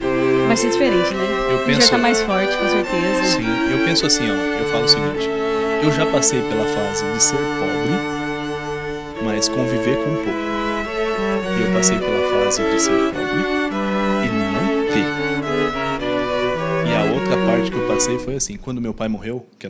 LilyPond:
<<
  \new Staff \with { instrumentName = "violin" } { \time 4/4 \tempo 4 = 105 c''4. d''8 e''4 fis''4 | g''4 a''4 g''4 fis''4~ | fis''4 e''2 fis''4~ | fis''1 |
cis''2 e''2 | fis''8 e''8 d''4 e''4 fis''4 | e''2 fis''4 e''4 | d''4 cis''8 d''16 e''16 cis''4 b'4 | }
  \new Staff \with { instrumentName = "violin" } { \time 4/4 g'4 a'8 b'8 c''2 | d''4 c''4 ais'8 a'4.~ | a'1~ | a'1~ |
a'2 b'4 cis''4~ | cis''4 b'4 a'8 g'8 fis'4 | b'4 a'2 gis'8 ais'8 | b'4. ais'16 gis'16 ais'4 fis'4 | }
  \new Staff \with { instrumentName = "viola" } { \time 4/4 e'4 f'4 g'4 a'4 | g'8 f'8 dis'4 e'4 d'4~ | d'4 cis'2 d'4~ | d'1 |
e'2. a'4 | ais'4 fis'4 e'4 d'4~ | d'4 cis'4 d'8 cis'8 b8 cis'8 | d'8 fis'8 g'8 cis'8 fis'8 e'8 dis'4 | }
  \new Staff \with { instrumentName = "cello" } { \time 4/4 c4 c'2 a4 | b4 c'4 cis'4 d'4 | d4 a2 d4~ | d1 |
a2 gis4 a8 g8 | fis4 b4 cis'4 d'4 | g4 a4 d4. cis8 | b,4 e4 fis4 b,4 | }
>>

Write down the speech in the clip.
vai ser diferente, né? Eu a gente vai estar mais forte, com certeza. Sim, eu penso assim, ó, eu falo o seguinte, eu já passei pela fase de ser pobre, mas conviver com pouco. E eu passei pela fase de ser pobre e não ter. E a outra parte que eu passei foi assim, quando meu pai morreu, que a